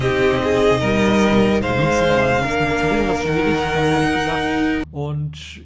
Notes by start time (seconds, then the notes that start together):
0.00 C4 D#4 G4 D#5
0.43 G#4
0.80 G3 A#4
1.61 G#3 C5 F5
2.42 A#3 D4 A#4
3.23 D#3 D#4 F#5
4.03 D#4